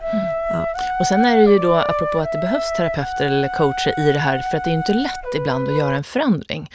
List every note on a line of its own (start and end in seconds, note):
0.00 0.73 E5
0.73 1.46 F#5
1.46 2.21 D5
2.22 2.97 E5
2.99 5.23 F#5
5.23 5.98 B4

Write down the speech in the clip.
Mm. Ja. Och sen är det ju då, apropå att det behövs terapeuter eller coacher i det här, för att det är inte lätt ibland att göra en förändring.